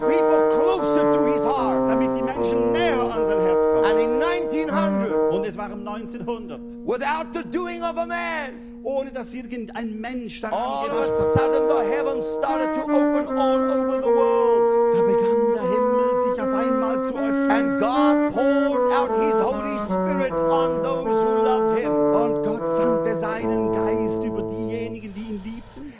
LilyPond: \new Staff \with { instrumentName = "bassoon" } { \time 4/4 \tempo 4 = 77 dis4 d4 c4 ais,4 | dis2 g8 dis8 ais4~ | ais1~ | ais2 dis2 |
dis'8 d'8 c'4 ais2 | b4 c'4 cis'4 d'8 cis'8 | b8 a8 gis8 fis8 e4 a4 | d4 e4 a,2 | }